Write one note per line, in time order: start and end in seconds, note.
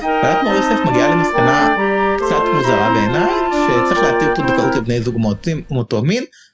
0.00 0.44 D#4
0.00 0.45 A#4
0.00 0.87 D#5
0.00 0.44 G5
0.44 0.90 C4
0.44 0.88 D#4
0.44 1.31 A5
0.88 1.32 D4
0.88 1.34 F4
0.88 2.19 D5
1.32 1.53 A#3
1.32 1.76 D4
1.32 1.76 G5
1.56 1.75 A3
1.75 2.18 G3
1.75 2.41 G4
1.75 2.19 A#5
2.18 2.62 A3
2.18 3.49 C5
2.18 2.63 C6
2.41 2.62 F4
2.62 2.83 E4
2.62 2.84 G4
2.62 3.06 A#5
2.83 3.04 C4
2.83 3.06 E4
3.06 3.29 F4
3.06 4.38 F4
3.06 3.93 A5
3.29 3.50 E4
3.49 3.72 D4
3.49 4.36 D5
3.72 3.94 C4
3.94 4.37 A#3
3.94 4.81 G5
4.37 4.80 C4
4.37 4.82 E4
4.37 4.59 C5
4.60 4.82 A#4